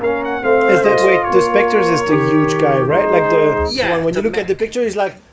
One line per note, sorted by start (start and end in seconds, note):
0.00 0.41 A#3
0.00 0.41 C#4
0.00 0.41 A#4
0.00 0.23 F5
0.24 0.44 F#5
0.41 1.24 A3
0.41 0.82 C4
0.41 1.25 C5
0.41 0.84 F5
0.82 2.05 F4
0.82 1.23 D#5
1.23 2.06 A#3
1.23 2.91 A#4
1.23 2.88 C#5
2.06 2.88 D#3
2.06 2.91 G4
2.89 3.73 G#3
2.89 3.73 D#4
2.89 3.73 G#4
2.89 3.71 C5